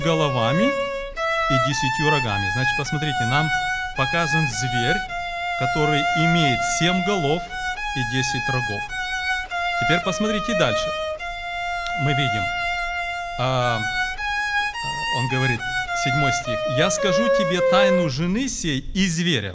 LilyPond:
\new Staff \with { instrumentName = "violin" } { \time 4/4 \tempo 4 = 106 cis''2 e''4 a''4 | gis''4 fis''2 gis''4 | fis''4 f''2.~ | f''4~ f''16 fis''8 gis''2 fis''16~ |
fis''8. f''4 dis''2 f''16~ | f''1 | fis''4 gis''4 ais''4 gis''8 fis''8 | f''4 dis''4 cis''4 c''4 | }